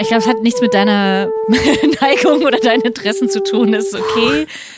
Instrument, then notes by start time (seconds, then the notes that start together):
horn
0.00 A4
0.50 B4
1.01 A4
2.00 B4
2.46 A4
3.00 G4
3.94 A4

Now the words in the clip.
Ich glaube, es hat nichts mit deiner Neigung oder deinen Interessen zu tun. Ist okay.